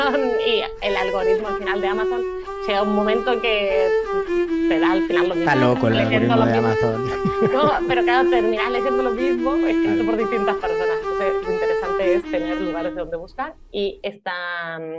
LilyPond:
\new Staff \with { instrumentName = "viola" } { \time 4/4 \tempo 4 = 147 a'2 b'4 a'8 g'8 | fis'2 g'2~ | g'4 a'4 g'8 f'8 e'4~ | e'8 f'8 e'8 d'8 c'2 |
a'4 g'2 f'4~ | f'4 g'4. f'8 e'4~ | e'4 g'4 a'4 g'4 | a'4 g'8 f'8 dis'2 | }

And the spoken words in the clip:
y el algoritmo al final de Amazon llega un momento en que te da al final lo mismo. Está loco el algoritmo de Amazon. No, pero claro, terminas leyendo lo mismo escrito por distintas personas. Entonces, lo interesante es tener lugares de donde buscar. Y esta,